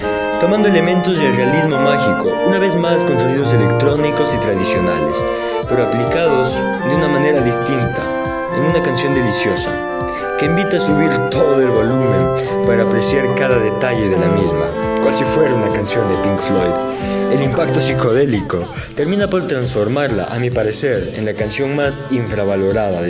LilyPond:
<<
  \new Staff \with { instrumentName = "clarinet" } { \time 4/4 \tempo 4 = 106 c''4 d''4 dis''8 g''8 f''4 | d''4 c''4 ais'4 d''4 | c''4 d''4 e''4 f''8 g''8 | a''4 g''2 a''4~ |
a''2 g''4 f''4 | e''8 d''8 e''4 d''2~ | d''4 e''8 d''8 c''2 | d''4 e''4 d''4 c''4 | }
  \new Staff \with { instrumentName = "saxophone" } { \time 4/4 gis'2 ais'4 c''4 | ais'4. a'8 f'4 ais'4 | c''4. ais'16 a'16 g'4 a'8 ais'8 | c''4 d''4 c''2~ |
c''4 d''2 b'4 | c''8 b'8 c''4 b'2~ | b'2 a'2 | g'1 | }
  \new Staff \with { instrumentName = "horn" } { \time 4/4 dis'4 f'4 dis'8 d'8 c'4 | d'8 dis'8 f'4 d'4 f'4~ | f'2 dis'8 d'8 c'4 | f'2 e'4 f'4~ |
f'2 g'2~ | g'1~ | g'4 gis'4 e'2 | d'4 c'4 b4 e'4 | }
  \new Staff \with { instrumentName = "double bass" } { \time 4/4 gis4 g8 f8 g4 a4 | ais4 f4 ais,4 ais4 | a4 ais4 c'8 ais8 a8 g8 | f4 ais4 c'4 f4 |
f'8 e'8 d'8 c'8 b4 g4 | c'4 c4 g2~ | g4 e4 a2 | b4 c'4 g4 c4 | }
>>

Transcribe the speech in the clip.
tomando elementos del realismo mágico, una vez más con sonidos electrónicos y tradicionales, pero aplicados de una manera distinta, en una canción deliciosa, que invita a subir todo el volumen para apreciar cada detalle de la misma, cual si fuera una canción de Pink Floyd. El impacto psicodélico termina por transformarla, a mi parecer, en la canción más infravalorada de